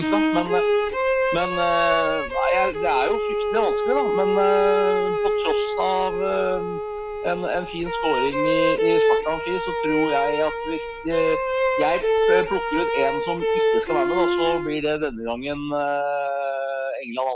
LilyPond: \new Staff \with { instrumentName = "violin" } { \time 4/4 \tempo 4 = 130 dis'4 gis'4 c''4 cis''4~ | cis''4 c''4 gis'2~ | gis'1~ | gis'1~ |
gis'4 ais'4 c''4 a'4 | ais'1 | c''2 a'4 ais'4~ | ais'4 a'4 f'2 | }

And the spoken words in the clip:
ekstra. Men, men nei, det er jo fryktelig vanskelig, da. Men uh, på tross av uh, en, en, fin scoring i, i Sparta Amfi, så tror jeg at hvis jeg plukker ut en som ikke skal være med, da, så blir det denne gangen England